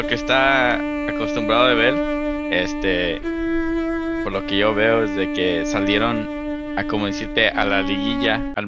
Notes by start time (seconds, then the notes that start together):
0.00 D4
3.22 E4
4.30 D4
7.50 C#4